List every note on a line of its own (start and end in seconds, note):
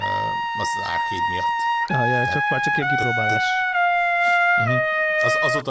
0.00 1.87 A#5
1.88 2.81 G#5
2.81 3.73 F#5
3.73 4.66 F5
4.66 5.60 D#5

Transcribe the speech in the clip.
az arcade miatt. Ah, ja, csak már csak ilyen kipróbálás. Uh-huh. Az, azóta